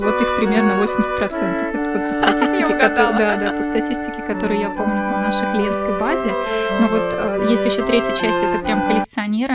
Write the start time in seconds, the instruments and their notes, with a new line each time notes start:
0.00 bassoon B3, clarinet F#4, oboe B4, flute D5
0.41 bassoon A#3, oboe C#5, flute F#5
0.83 bassoon B3, oboe B4, flute D5
1.29 bassoon C#4, clarinet E4, oboe A4, flute E5
1.72 bassoon D4, clarinet D4, flute F#5
4.31 bassoon F#3, flute A5
4.74 bassoon G3, oboe B4, flute G5
5.61 clarinet G4, flute D5
6.03 bassoon C4, oboe C5, flute E5
6.27 bassoon B3
6.44 bassoon A3, clarinet A4
6.68 bassoon G3
6.88 bassoon F3, flute D5
7.31 bassoon G3, clarinet G4, oboe B4
7.77 bassoon C3, oboe C5, flute E5
8.18 bassoon F3, clarinet F4, flute A5
8.61 clarinet D4, oboe B4, flute G5
8.84 bassoon G3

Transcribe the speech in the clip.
вот их примерно 80%. Это вот по статистике, который, да, да, по статистике, которую я помню по нашей клиентской базе. Но вот э, есть еще третья часть, это прям коллекционеры,